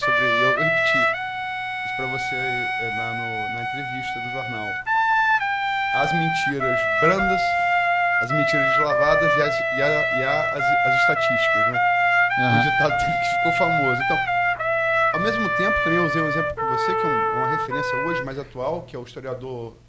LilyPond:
\new Staff \with { instrumentName = "trumpet" } { \time 4/4 \tempo 4 = 105 d''4 e''4 fis''2~ | fis''1~ | fis''8 a''4 g''2 e''8~ | e''8 f''2 e''4 d''8~ |
d''8 e''2 f''4 e''8~ | e''8 f''4 g''4 f''4.~ | f''8 g''8 f''8 e''4 d''4.~ | d''4 a'2 b'4 | }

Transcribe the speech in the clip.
sobre. Eu, eu repeti isso para você é, lá no, na entrevista do jornal. As mentiras brandas, as mentiras deslavadas e as, e a, e a, as, as estatísticas. Né? Uhum. O ditado dele que ficou famoso. Então, ao mesmo tempo, também eu usei um exemplo com você, que é, um, é uma referência hoje mais atual, que é o historiador